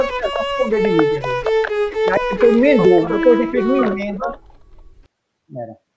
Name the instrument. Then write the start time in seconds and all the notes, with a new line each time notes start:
violin
0.00 C#5
0.09 B4
0.23 C#5
0.73 A4
1.21 B4
1.44 A4
1.68 G#4
1.94 A4
2.14 B4
2.37 G#4
2.63 A4
3.07 E4
3.55 F#4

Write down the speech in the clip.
é só esconder de lucro. Né? E aí depois emendou, depois ele fez uma emenda. Era.